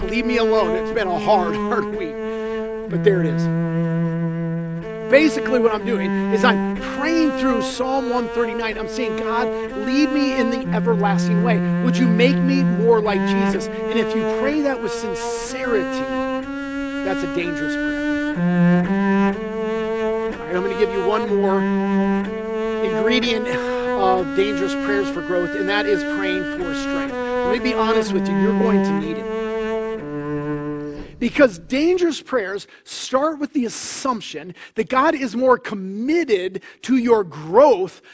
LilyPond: \new Staff \with { instrumentName = "cello" } { \time 4/4 \tempo 4 = 62 a4 gis4 a4 e4~ | e4 a4 g4 c'4 | ais4 a4 c'4 f4~ | f4. g8 a4 ais4 |
c'4 cis'4 d'4 f8 g8 | a4 ais4 g4 a4 | b4 cis'4 d'4. cis'8 | b8 a8 g4 a4 d4 | }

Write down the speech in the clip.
Leave me alone. It's been a hard, hard week. But there it is basically what I'm doing is I'm praying through Psalm 139. I'm saying, God, lead me in the everlasting way. Would you make me more like Jesus? And if you pray that with sincerity, that's a dangerous prayer. All right, I'm going to give you one more ingredient of dangerous prayers for growth, and that is praying for strength. Let me be honest with you, you're going to need it. Because dangerous prayers start with the assumption that God is more committed to your growth